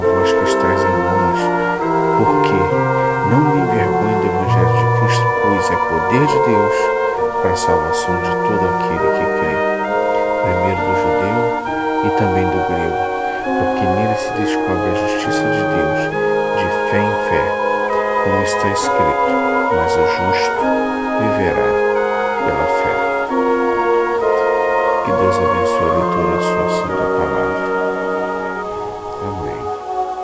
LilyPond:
<<
  \new Staff \with { instrumentName = "trumpet" } { \time 4/4 \tempo 4 = 67 a'4. ais'8 c''2~ | c''4 d''2 c''4 | d''2 dis''4 f''4~ | f''4 g''2 gis''4~ |
gis''4 g''4 gis''2 | dis''4 f''4 fis''4 gis''4~ | gis''8 fis''8 f''4 cis''4 dis''4 | cis''4 c''4 ais'2 | }
  \new Staff \with { instrumentName = "horn" } { \time 4/4 e'4 f'4 g'4 c''8 ais'8 | a'4 ais'2 c''4 | ais'2. c''4 | ais'2. c''4 |
ais'8 c''8 cis''4 c''2~ | c''4 cis''2 dis''4 | c''4 cis''4 f'4 c''4 | ais'4 a'4 ais'2 | }
  \new Staff \with { instrumentName = "trombone" } { \time 4/4 c'4. d'8 e'8 f'8 g'4 | f'1~ | f'2 dis'2 | d'4 dis'2.~ |
dis'1 | gis'2 ais'4 dis'4 | gis'2 ais'4 f'4~ | f'4. dis'8 cis'2 | }
  \new Staff \with { instrumentName = "tuba" } { \time 4/4 a8 g8 f4 e8 d8 c4 | f4 ais,4 ais4 a4 | ais4 f4 g4 gis4 | ais4 dis'4 cis'4 c'8 cis'8 |
dis'4 dis4 gis2~ | gis4 cis'8 c'8 ais4 c'4 | gis4 cis'4 c'8 ais8 a4 | ais4 f4 fis2 | }
>>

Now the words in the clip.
vós que estáis em Roma, porque não me envergonho do Evangelho de Cristo, pois é poder de Deus para a salvação de todo aquele que crê, primeiro do judeu e também do grego, porque nele se descobre a justiça de Deus, de fé em fé, como está escrito, mas o justo viverá pela fé. Que Deus abençoe a leitura de Sua Santa Palavra. Amém.